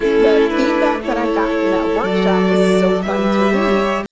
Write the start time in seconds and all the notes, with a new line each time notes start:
0.00 A3 C#4 E4 A4
0.50 D4 B4
1.01 E4 A4 C#5
2.01 F#3 F#4 D5
3.02 G3 G4 B4 E5
3.53 C#5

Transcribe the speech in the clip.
The feedback that I got from that workshop was so fun to read